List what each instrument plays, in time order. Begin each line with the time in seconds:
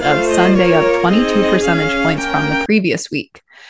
0.00 cello A3, viola F4, violin C5 F5
0.30 violin D#5
0.53 cello A#3, violin A#4 C#5
1.08 cello C4, viola D#4, violin G#4 D#5
1.60 cello C#4, viola C#4, violin F5
2.15 cello A#3, violin A#4 G5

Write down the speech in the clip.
of Sunday, up 22 percentage points from the previous week.